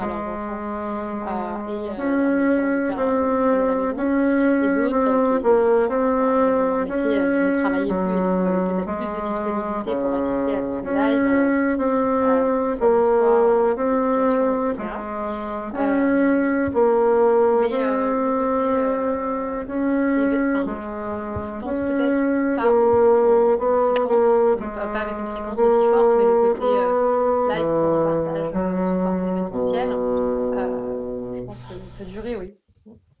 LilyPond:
\new Staff \with { instrumentName = "bassoon" } { \time 4/4 \tempo 4 = 61 gis2 cis'4 c'4 | cis'4 c'8 ais8 c'4 cis'4 | fis4 gis4 cis4 cis'4 | c'4 ais4 c'4 gis4 |
cis'4 ais4 c'2 | cis'4 gis4 cis'4 ais4 | b8 ais8 gis4 ais4 b4 | e4 fis4 b,2 | }